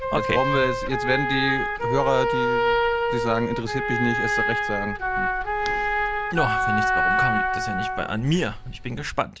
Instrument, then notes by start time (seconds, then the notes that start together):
oboe
0.00 C5
0.89 G#4
1.79 A#4
3.65 G#4
4.99 F#4
5.45 G#4
6.34 F#4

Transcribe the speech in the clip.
Okay. Jetzt brauchen wir es, jetzt werden die Hörer, die sich sagen, interessiert mich nicht, erst recht sagen. Hm. Ja, wenn nichts bei rumkam, liegt das ja nicht bei, an mir. Und ich bin gespannt.